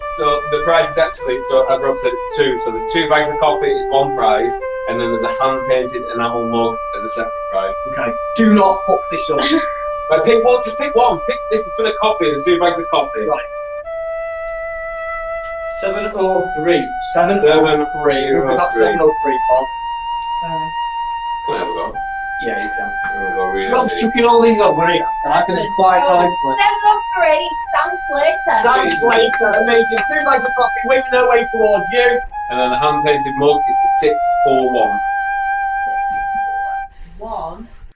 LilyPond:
\new Staff \with { instrumentName = "flute" } { \time 4/4 \tempo 4 = 52 d''4 b'4 a'4 g'4 | c''4 d''2.~ | d''1 | e''2 fis''2 |
g''8 a''8 ais''2 g''4~ | g''4 a''4 ais''2 | g''1 | gis''4 g''8 f''8 g''2 | }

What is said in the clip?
So the prize is actually, so as Rob said, it's two. So there's two bags of coffee is one prize, and then there's a hand-painted enamel mug as a separate prize. Okay. Do not fuck this up. Right, pick one. Just pick one. Pick. This is for the coffee. The two bags of coffee. Right. 703. Seven, Seven, oh three. zero, We've got 703, Paul. Sorry. Can I have a go? Yeah, you can. I'm gonna go really. Rob's chucking all these over here. And I can just quite nicely. 703, Sam Slater. Sam Slater, amazing. Two bags of coffee winging their way towards you. And then the hand-painted mug is to six four one. Six, four, one